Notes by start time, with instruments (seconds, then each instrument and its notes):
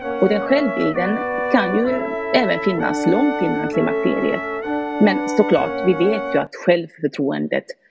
0.00 tuba A#3, trombone C#4, horn C#5, trumpet F#5
0.48 trumpet E5
0.93 tuba B3, trombone F#4, horn B4, trumpet D5
1.84 tuba C#4, trombone E4, horn A4, trumpet E5
2.78 trombone D4, tuba D4, trumpet F#5
3.70 tuba A3, trombone C#4, trumpet E5
4.62 trombone D4, tuba D4, trumpet F#5
5.09 horn B4
5.56 tuba A#3, trombone C#4, horn C#5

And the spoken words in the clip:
Och den självbilden kan ju även finnas långt innan klimakteriet. Men såklart, vi vet ju att självförtroendet